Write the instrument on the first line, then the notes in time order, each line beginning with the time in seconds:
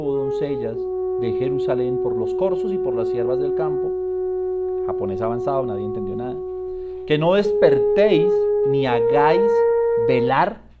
horn
0.00 G#4
0.72 F#4
7.41 G#4
8.88 A#4